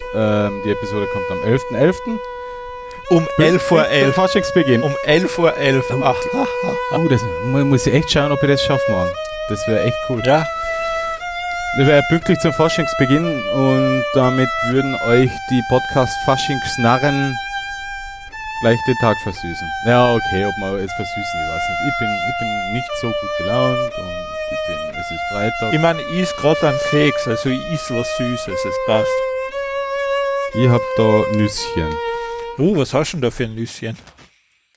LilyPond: \new Staff \with { instrumentName = "violin" } { \time 4/4 \tempo 4 = 59 b'2. cis''4~ | cis''4 b'2. | cis''4 dis''4 e''4 f''4 | e''4 d''4 e''8 f''8 g''4~ |
g''2 a''4 g''4~ | g''8 f''2 d''4 dis''8~ | dis''8 f''4 d''4. dis''4 | c''4 cis''4 c''4 ais'4 | }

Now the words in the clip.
Ähm, die Episode kommt am 11.11. Um 11 Uhr Pünktlich zum 11. Forschungsbeginn. Um 11 Uhr 11. Oh. Uh, das mu- muss ich echt schauen, ob ich das schaffe morgen. Das wäre echt cool. Ja, pünktlich zum Faschingsbeginn und damit würden euch die Podcast-Faschings-Narren gleich den Tag versüßen. Ja, okay, ob wir es versüßen, ich weiß nicht. Ich bin, ich bin nicht so gut gelaunt und ich bin, es ist Freitag. ich meine, ich is gerade einen Keks, also ich is was Süßes, es passt. Ich hab da Nüsschen. Uh, was hast du denn da für ein Nüsschen?